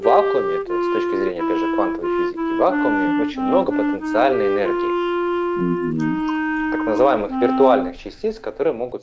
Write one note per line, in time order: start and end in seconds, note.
0.00 0.66 G4
0.66 1.32 F4
1.36 1.99 E4
1.99 2.32 F4
2.33 2.66 E4
2.67 3.32 D4
3.32 3.65 C4
3.66 3.98 D4
3.98 4.29 D#4
4.29 4.62 G4
4.62 5.94 F4
5.95 7.26 D#4
7.26 7.92 C4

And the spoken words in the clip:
вакууме, это с точки зрения, опять же, квантовой физики, в вакууме очень много потенциальной энергии. Mm-hmm. Так называемых виртуальных частиц, которые могут